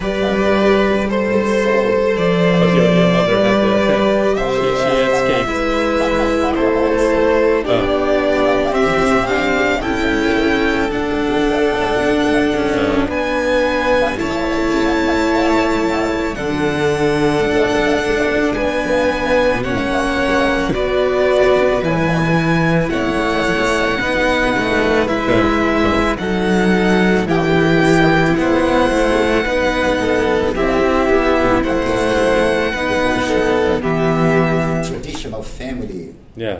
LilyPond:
<<
  \new Staff \with { instrumentName = "violin" } { \time 4/4 \tempo 4 = 55 d''4 c''4 d''2 | e''2 c''4 d''4 | e''8 f''8 g''4 fis''2 | gis''4 a''2 fis''4~ |
fis''4 gis''4 fis''4 d''4 | gis''4 fis''2 e''4 | fis''4 g''4 fis''2 | e''4 fis''2 e''4 | }
  \new Staff \with { instrumentName = "violin" } { \time 4/4 b'4 c''2 b'4 | c''4 b'4 a'4 g'4~ | g'4 a'2. | b'4 cis''2 a'4~ |
a'4 b'4 cis''4 b'4~ | b'4 cis''4 b'2 | a'4 g'4 c''4 b'8 a'8 | g'4 c''4 b'8 a'8 g'4 | }
  \new Staff \with { instrumentName = "viola" } { \time 4/4 g'4 a'2 g'4~ | g'4 e'2 d'4 | c'8 d'8 e'4 d'2~ | d'4 e'2 d'4~ |
d'2 cis'4 fis'4 | e'2 dis'4 e'4 | dis'4 e'2 dis'4 | e'2 dis'4 b4 | }
  \new Staff \with { instrumentName = "cello" } { \time 4/4 g2 f4 g4 | c4 gis4 a4 b4 | c'4 cis'4 d'4. cis'8 | b4 a2 d4 |
d'4 b4 ais4 b4 | e4 a4 b8 a8 gis4 | fis4 e4 b8 a8 b4 | c'8 b8 a4 b4 e4 | }
>>